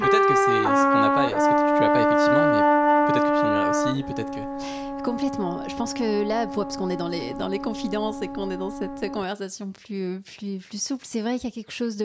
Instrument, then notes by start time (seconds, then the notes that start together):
trombone
0.01 G4
0.66 C#4
1.32 D4
3.95 C#4